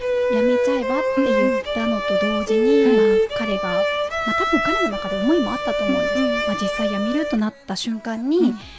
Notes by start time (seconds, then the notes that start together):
0.00 B4
0.81 C5
1.65 D5
2.47 A4
3.29 D5
4.10 E5
4.91 D5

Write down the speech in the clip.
辞めちゃえばって言ったのと同時に、うんうん、まあ彼がまあ多分彼の中で思いもあったと思うんです。けど、うんうん、まあ実際辞めるとなった瞬間に、うん、